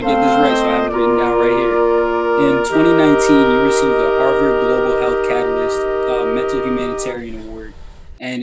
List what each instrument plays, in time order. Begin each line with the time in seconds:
0.00 bassoon A3, clarinet C4, oboe C5, flute F5
0.48 flute D#5
0.88 bassoon A#3, clarinet F4, oboe A#4, flute D5
2.68 bassoon D#3, clarinet G4, flute D#5